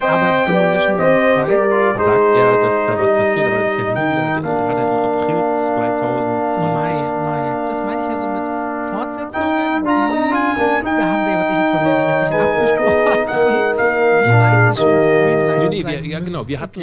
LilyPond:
<<
  \new Staff \with { instrumentName = "trumpet" } { \time 4/4 \tempo 4 = 122 g''2 dis''4 d''4 | c''2 dis''2 | g''4 f''2.~ | f''1~ |
f''2. g''4 | ais''4 gis''4 g''2~ | g''4 gis''4 dis''4 fis''4 | f''2 dis''2 | }
  \new Staff \with { instrumentName = "horn" } { \time 4/4 dis''4 d''4 c''4 ais'4 | gis'2 ais'2~ | ais'1~ | ais'1~ |
ais'1~ | ais'1 | cis''4 b'8 ais'8 gis'4 ais'4~ | ais'4. gis'8 g'2 | }
  \new Staff \with { instrumentName = "trombone" } { \time 4/4 c''4 g'2~ g'8 f'8 | dis'1~ | dis'4 d'2.~ | d'1~ |
d'2. dis'4 | f'8 dis'8 f'8 d'8 dis'2~ | dis'1~ | dis'4 d'4 ais2 | }
  \new Staff \with { instrumentName = "tuba" } { \time 4/4 c'4 b4 c'4 g4 | gis2 g2 | dis4 ais2.~ | ais1~ |
ais2. dis'4 | d'4. ais8 dis'2 | dis4 gis8 ais8 b4 ais8 gis8 | ais4 ais,4 dis2 | }
>>